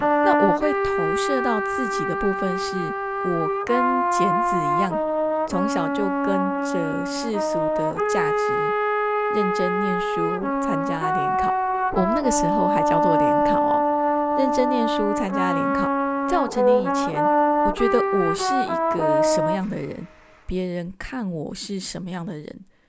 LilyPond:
\new Staff \with { instrumentName = "trombone" } { \time 4/4 \tempo 4 = 98 d'4 g'2.~ | g'2 f'2 | dis'4 cis'2. | dis'4 gis'2.~ |
gis'4 cis'4 fis'4. e'8 | d'1~ | d'4 cis'2 b8 cis'8 | d'4 g'4 fis'8 e'8 dis'4 | }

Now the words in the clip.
那我会投射到自己的部分是。我跟简子一样，从小就跟着世俗的价值，认真念书，参加联考。我们那个时候还叫做联考哦，认真念书，参加联考。在我成年以前，我觉得我是一个什么样的人，别人看我是什么样的人，